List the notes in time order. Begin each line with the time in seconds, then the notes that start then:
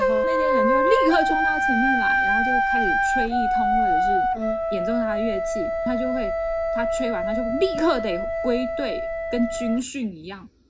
0.00 C5
1.09 G5
3.29 F#5
4.34 E5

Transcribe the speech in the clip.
那些人就会立刻冲到前面来，然后就开始吹一通，或者是嗯演奏他的乐器，他就会他吹完他就立刻得归队，跟军训一样，